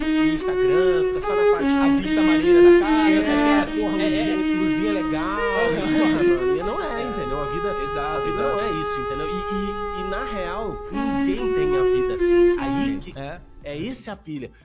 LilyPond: \new Staff \with { instrumentName = "viola" } { \time 4/4 \tempo 4 = 148 dis'4 fis'2 gis'4 | cis'4 dis'4 f'4 dis'4 | d'4 dis'2.~ | dis'4~ dis'16 ais'4 dis'4 f'8 fis'16~ |
fis'16 gis'2.~ gis'8.~ | gis'1~ | gis'2. cis'4 | fis'2 f'4 cis'4 | }